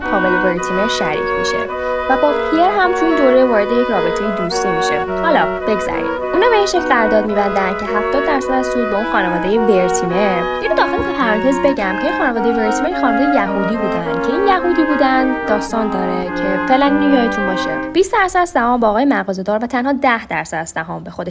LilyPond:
<<
  \new Staff \with { instrumentName = "flute" } { \time 4/4 \tempo 4 = 107 b'4 dis''4 cis''4 dis''4 | e''4 fis''8 e''8 dis''4. e''8 | fis''4 e''4 dis''8 cis''8 dis''4 | b'4 e''2 dis''4 |
gis''4 fis''4 gis''2 | ais''4 gis''4 fis''4 f''4 | dis''4 cis''4 c''4 ais'4 | gis'4 c''4 b'4 c''4 | }
  \new Staff \with { instrumentName = "oboe" } { \time 4/4 fis'4 b'4 cis''4 b'4~ | b'4 cis''4 b'2 | cis''4 ais'4 b'8 ais'8 b'4 | fis'4 b'4 cis''4 b'4~ |
b'4 ais'4 dis''4 cis''4~ | cis''4 c''4 ais'4 gis'4 | ais'8 c''8 f'8 g'8 gis'4 g'4 | dis'4 gis'4 g'2 | }
  \new Staff \with { instrumentName = "clarinet" } { \time 4/4 dis'4 fis'2. | gis'4 fis'2 gis'4 | fis'2~ fis'8 e'8 fis'4 | dis'4 gis'4 fis'2 |
e'4 fis'2 f'4 | fis'8 f'8 dis'4 cis'8 dis'8 cis'4~ | cis'8 c'8 cis'4 dis'4. cis'8 | c'4 d'2 dis'4 | }
  \new Staff \with { instrumentName = "bassoon" } { \time 4/4 b,4 b4 ais4 b4 | ais8 gis8 ais4 b4 ais8 gis8 | ais4 fis4 b2 | b,4 gis4 ais4 b4 |
e'8 dis'8 ais4 b4 cis'4 | fis4 gis4 ais8 c'8 cis'4 | g8 a8 ais4 c'8 cis'8 dis'8 dis8 | gis4 f4 g4 c4 | }
>>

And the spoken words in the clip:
پاول ورتیمر شریک میشه. و با پیر هم تو این دوره وارد یک رابطه دوستی میشه. حالا بگذریم. اونا به این شکل قرارداد میبندن که 70 درصد از سود به اون خانواده ورتیمر. یعنی داخل پرانتز بگم که این خانواده ورتیمر خانواده یهودی بودن که این یهودی بودن داستان داره که فعلا اینو باشه. 20 درصد از سهام با آقای مغازه‌دار و تنها 10 درصد از سهام به خود